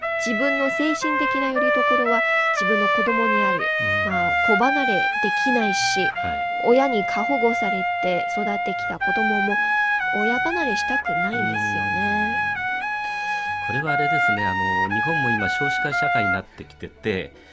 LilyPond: \new Staff \with { instrumentName = "trumpet" } { \time 4/4 \tempo 4 = 117 e''2 c''4 d''4 | e''4 d''4 c''4 dis''4 | f''4 g''4 gis''4 g''4 | f''1~ |
f''4. g''4 gis''4 fis''8~ | fis''8 gis''4 f''8 fis''8 gis''4.~ | gis''8 fis''8 gis''2 f''4 | ais''4 gis''4 fis''4 f''4 | }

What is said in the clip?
自分の精神的なよりどころは自分の子供にある、うん。まあ子離れできないしはい。親に過保護されて育ってきた子供も親離れしたくないんですよね。うんこれはあれですねあの日本も今少子化社会になってきてて